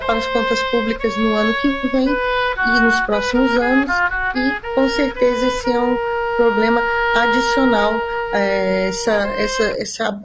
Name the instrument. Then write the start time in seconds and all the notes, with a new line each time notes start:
oboe
0.00 C5
0.99 C#5
2.05 B4
2.55 F#4
3.11 B4
3.34 A#4
3.60 G#4
3.87 F4
4.09 F#4
4.34 G#4
4.63 A#4
5.15 B4
5.63 A#4
9.23 C5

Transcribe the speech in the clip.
para as contas públicas no ano que vem e nos próximos anos e com certeza esse é um problema adicional é, essa, essa, essa